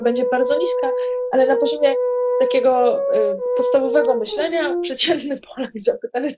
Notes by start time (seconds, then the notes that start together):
0.00 B4
1.36 A#4
1.78 B4
2.70 C#5
3.38 B4
3.80 A#4
4.28 G#4
4.36 F#4
4.50 F4